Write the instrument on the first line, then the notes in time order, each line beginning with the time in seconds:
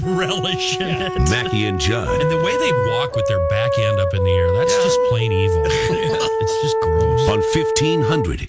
horn
0.01 F#4
2.05 B4
3.11 C#5
4.15 B4
5.18 A4